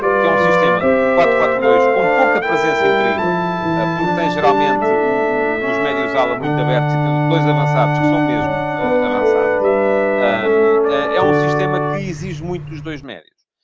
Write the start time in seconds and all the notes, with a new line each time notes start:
0.00 G3 F4 B4 D5
0.39 F3
0.80 C4 G4 C5 E5
1.22 A#3
1.56 A3 C4 F5
2.02 D4
2.41 E4 A#4 G5
2.80 G3
3.17 F3 A4 A5
3.61 E3
4.00 F3 D4
4.41 G3
4.80 A3 E5
5.59 C#4
6.40 D3 D4 F#5
8.00 D4
8.41 C#4
8.77 B3 B4
9.20 A3
9.60 G3 E5
10.39 A3 C#4 A4
10.84 D5
11.19 D3 F#4